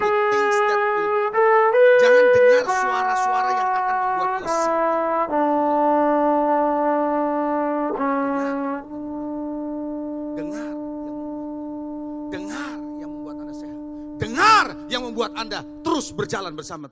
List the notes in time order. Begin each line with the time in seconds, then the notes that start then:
0.00 G#4
1.33 A4
1.72 B4
2.66 F#4
4.44 E4
5.29 D4
7.97 C#4
8.83 D4